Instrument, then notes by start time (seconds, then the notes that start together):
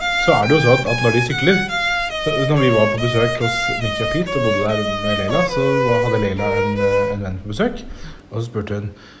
violin
0.00 F5
0.42 G5
0.86 G#5
1.30 F#5
1.68 F5
2.10 D#5
2.56 C#5
2.97 D#5
3.41 F5
3.80 D#5
4.26 C#5
4.68 D#5
5.30 C#5
5.48 B4
6.36 A#4
6.75 B4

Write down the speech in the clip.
så er det jo sånn at når de sykler så Når vi var på besøk hos Nikki og Pete og bodde der med Leila, så hadde Leila en, eh, en venn på besøk. Og så spurte hun